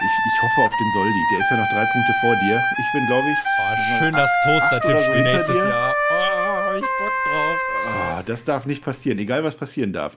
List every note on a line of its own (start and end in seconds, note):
0.00 0.68 A5
0.71 1.39 A#5
1.39 2.74 G5
2.74 3.42 G#5
3.44 4.12 G5
4.13 4.80 F5
4.80 5.47 D#5
5.47 6.81 D5
6.81 8.17 C5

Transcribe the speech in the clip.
Ich, ich hoffe auf den Soldi. Der ist ja noch drei Punkte vor dir. Ich bin, glaube ich. Oh, schön acht, das Toaster-Tippspiel so nächstes dir. Jahr. Oh, hab ich Bock drauf. Oh, das darf nicht passieren. Egal, was passieren darf.